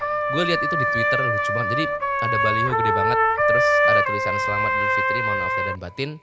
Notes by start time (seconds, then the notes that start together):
0.00 D5
2.00 C#5
2.71 A4
3.37 D5
4.05 C5